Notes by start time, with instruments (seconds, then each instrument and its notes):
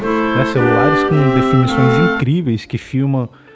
0.00 double bass A3, clarinet E4 A4, oboe C5
0.54 double bass B3, clarinet D4 G4, oboe D5
1.11 clarinet C4, double bass C4, oboe E5
1.66 double bass A3, clarinet A4, oboe F5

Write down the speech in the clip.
Né? Celulares com definições incríveis que filmam,